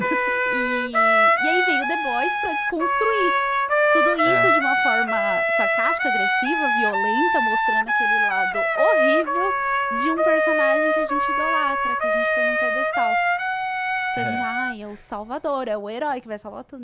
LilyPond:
\new Staff \with { instrumentName = "trumpet" } { \time 4/4 \tempo 4 = 130 b'2 e''4 fis''4 | gis''2 cis''2 | d''4 e''4 fis''4 e''4~ | e''4 fis''4 gis''4 a''4~ |
a''4 gis''4 fis''8 e''8 dis''4 | cis''2 dis''2 | cis''2 dis''2 | f''4 fis''2. | }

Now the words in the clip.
e, e aí veio The Boys pra desconstruir. Tudo isso É. de uma forma sarcástica, agressiva, violenta, mostrando aquele lado horrível de um personagem que a gente idolatra, que a gente põe num pedestal. Que a É. gente, ai, é o salvador, é o herói que vai salvar tudo.